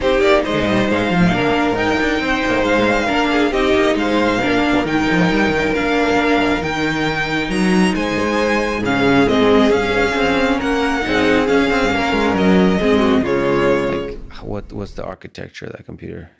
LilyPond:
<<
  \new Staff \with { instrumentName = "violin" } { \time 4/4 \tempo 4 = 136 c''8 d''8 dis''4 f''2 | g''2 f''2 | dis''4 f''2 g''4~ | g''4 f''2 g''4~ |
g''4 ais''4 gis''2 | f''4 dis''4 f''2 | fis''2 f''2 | dis''2 cis''2 | }
  \new Staff \with { instrumentName = "violin" } { \time 4/4 g'4 c''2 ais'4~ | ais'4 c''2 ais'8 gis'8 | g'4 c''4 ais'2~ | ais'1~ |
ais'2 c''2 | gis'1 | ais'4 gis'2 ais'4~ | ais'4 gis'8 fis'8 f'2 | }
  \new Staff \with { instrumentName = "viola" } { \time 4/4 dis'2. d'4 | dis'2. d'4 | dis'2 d'4 dis'4~ | dis'4 d'2 dis'4~ |
dis'1 | cis'4 c'4 cis'2~ | cis'4 dis'4 cis'2~ | cis'4 c'4 gis2 | }
  \new Staff \with { instrumentName = "cello" } { \time 4/4 c'8 ais8 gis8 g8 gis8 f8 ais4 | dis'8 d'8 c'8 ais8 gis4 ais4 | c'8 ais8 gis4 ais4 dis8 f8 | g8 dis8 ais2 dis4~ |
dis4 fis4 gis2 | cis4 gis4 cis'4 c'4 | ais4 c'4 cis'8 c'8 ais8 gis8 | fis4 gis4 cis2 | }
>>